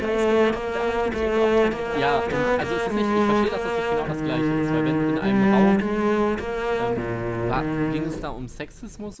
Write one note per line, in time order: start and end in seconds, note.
0.00 0.53 A3
0.53 1.11 A#3
1.13 1.72 A3
1.72 2.30 A#3
2.31 2.60 B3
2.62 2.90 A#3
2.90 3.47 G#3
3.47 4.05 A#3
4.07 5.21 D#3
5.21 5.79 G3
5.80 6.38 G#3
6.39 6.96 A#3
6.96 7.53 A#2
7.53 8.12 D#3